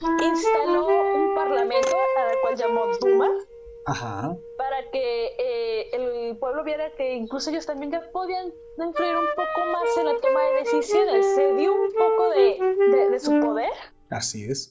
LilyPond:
\new Staff \with { instrumentName = "saxophone" } { \time 4/4 \tempo 4 = 141 e'4 a'8 f'8 g'2 | c''2 ais'4 g'4 | ais'1~ | ais'1~ |
ais'1~ | ais'4 d''4 dis''4 ais'4 | c''4 ais'8 gis'8 g'2 | a'4 g'8 fis'8 g'4 d'4 | }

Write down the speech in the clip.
instaló un parlamento al cual llamó Duma, para que eh, el pueblo viera que incluso ellos también ya podían influir un poco más en la toma de decisiones. Se dio un poco de, de, su poder. Así es.